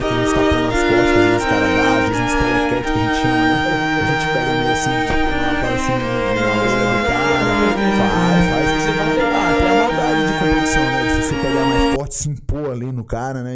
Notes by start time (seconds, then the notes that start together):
0.00 D#4 G4 A#4 D#5
0.70 D4 F4 F5
1.39 C4 D#4 G5
2.11 A#3 D4 G#5
2.83 D#4 G5
3.53 D#3
4.90 D#4
5.30 D4
5.63 C4 C5
6.00 A#3
6.35 G#3 F5
7.05 A#3 D4 A#4
7.39 G#3
7.74 G3 D#4 G5
8.14 F3
8.49 D#3
9.17 A#3 D4 F5
9.85 D#3 D#4 G5
10.59 D#4
11.30 A#3 C#4 A#5